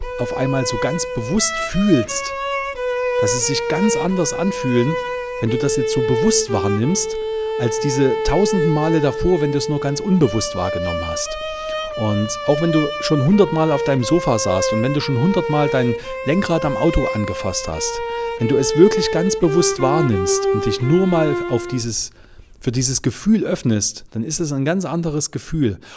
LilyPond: \new Staff \with { instrumentName = "violin" } { \time 4/4 \tempo 4 = 88 b'2 e''8 dis''8 cis''4 | b'4 ais'4 b'2 | a'4. g'8 a'2~ | a'2. d''4~ |
d''8 dis''4 d''2 ais'8~ | ais'8 c''4. ais'4. c''8~ | c''2 ais'4 a'4~ | a'8 g'8 f'8 g'4 f'4. | }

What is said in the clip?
auf einmal so ganz bewusst fühlst, dass sie sich ganz anders anfühlen, wenn du das jetzt so bewusst wahrnimmst, als diese tausenden Male davor, wenn du es nur ganz unbewusst wahrgenommen hast. Und auch wenn du schon hundertmal auf deinem Sofa saßt und wenn du schon hundertmal dein Lenkrad am Auto angefasst hast, wenn du es wirklich ganz bewusst wahrnimmst und dich nur mal auf dieses für dieses Gefühl öffnest, dann ist es ein ganz anderes Gefühl.